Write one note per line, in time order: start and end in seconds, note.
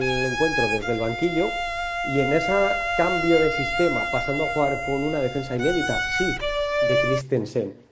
0.00 0.80 G#5
0.81 5.58 F5
5.58 6.38 F#5
6.40 7.20 D5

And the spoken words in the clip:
encuentro desde el banquillo y en ese cambio de sistema, pasando a jugar con una defensa inédita, sí, de Christensen